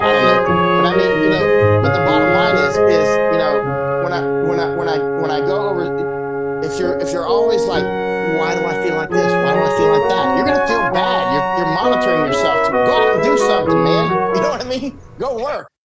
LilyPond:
<<
  \new Staff \with { instrumentName = "trumpet" } { \time 4/4 \tempo 4 = 132 dis''4 cis''4 dis''2 | f''2 dis''2 | f''1~ | f''1~ |
f''4 fis''2. | gis''4 ais''2 gis''4 | ais''2 dis''4 e''4 | dis''4 e''8 dis''8 cis''2 | }
  \new Staff \with { instrumentName = "horn" } { \time 4/4 c''4 cis''2 c''4 | cis''2 c''2 | cis''4 gis'2.~ | gis'1 |
ais'1 | cis''1~ | cis''2 b'8. ais'16 gis'8 ais'8 | b'2. ais'4 | }
  \new Staff \with { instrumentName = "trombone" } { \time 4/4 gis'2 ais'4 gis'4~ | gis'1~ | gis'4 cis'2.~ | cis'1~ |
cis'1 | gis'2 fis'4. f'8 | fis'2. e'4 | fis'4 e'8 fis'8 gis'4 fis'8 e'8 | }
  \new Staff \with { instrumentName = "tuba" } { \time 4/4 gis8 fis8 f4 fis8 dis8 gis8 gis,8 | cis8 dis8 f8 fis8 gis2 | cis1~ | cis2. cis'4 |
ais4 fis2. | f4 fis8 gis8 ais8 c'8 cis'4 | fis2 b4 cis'4 | b8 a8 gis4 e4 fis4 | }
>>